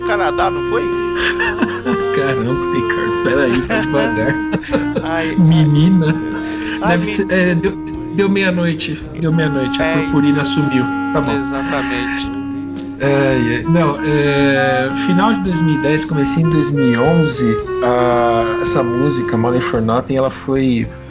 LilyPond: \new Staff \with { instrumentName = "clarinet" } { \time 4/4 \tempo 4 = 97 f'2. g'4 | f'2 dis'4. d'8 | dis'1~ | dis'2. cis'4~ |
cis'1~ | cis'4 dis'4 e'8 dis'8 cis'8 b8 | cis'4 dis'4 cis'8 f'8 ais'4 | gis'8 fis'8 f'2. | }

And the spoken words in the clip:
Canadá, não foi? Caramba, Ricardo, peraí, vai devagar. Ai, Menina. ai, Deve me- ser, é, deu deu meia-noite. Deu meia-noite. A É, purpurina sumiu. Tá bom. Exatamente. É, é, não, é, final de 2010, comecinho de 2011, a- essa música, Money for Nothing, ela foi